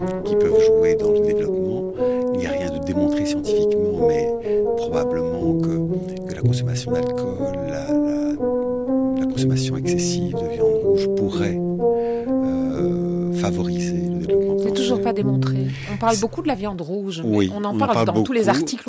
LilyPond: \new Staff \with { instrumentName = "tuba" } { \time 4/4 \tempo 4 = 122 fis8 gis8 a4 gis4 fis4 | b4 cis'4 d'4 gis4 | ais4 gis8 ais8 b4 e4 | fis4 b,4 b4 cis'4 |
d'4 b4 c'4 c4 | f4 ais8 a8 g4 f4 | ais4 c'4 f2~ | f4 g2 c4 | }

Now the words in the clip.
qui peuvent jouer dans le développement. Il n'y a rien de démontré scientifiquement, mais probablement que, la consommation d'alcool, la, consommation excessive de viande rouge pourrait euh, favoriser le développement C'est toujours pas démontré. On parle beaucoup de la viande rouge, mais on en parle, dans tous les articles